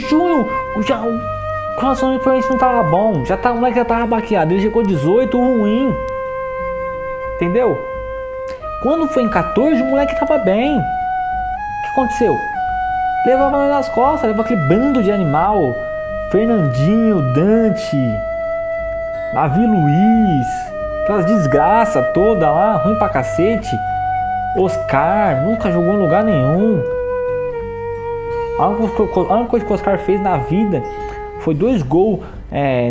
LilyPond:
\new Staff \with { instrumentName = "flute" } { \time 4/4 \tempo 4 = 61 c''4 dis''4 c''4 ais'4~ | ais'4 c''2.~ | c''8. dis''4 e''4 fis''4 gis''16~ | gis''8. fis''4 e''2 dis''16~ |
dis''4.~ dis''16 e''2 fis''16~ | fis''4 dis''2~ dis''8 e''8 | fis''4 e''4 dis''4 b'4 | ais'2 gis'2 | }